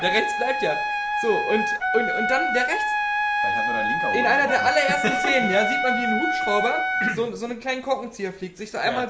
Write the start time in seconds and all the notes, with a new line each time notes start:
0.00 G#5
1.80 F#5
2.69 G#5
4.48 F#5